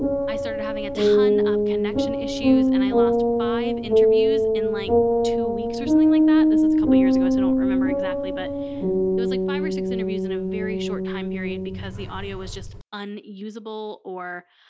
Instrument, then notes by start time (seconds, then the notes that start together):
tuba
0.00 C#4
0.96 G#3
1.94 C#4
2.43 C4
2.91 A#3
3.89 A3
4.88 A#3
5.86 D#4
6.86 C4
7.84 C#4
8.81 F#3